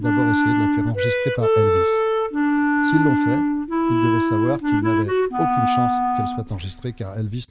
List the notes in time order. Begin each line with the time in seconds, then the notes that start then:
0.00 D4
0.94 B4
1.39 A4
2.31 D4
3.67 E4
4.59 D4
4.81 E4
5.05 F#4
5.30 B3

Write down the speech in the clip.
d'abord essayé de la faire enregistrer par Elvis. S'ils l'ont fait, ils devaient savoir qu'ils n'avaient aucune chance qu'elle soit enregistrée car Elvis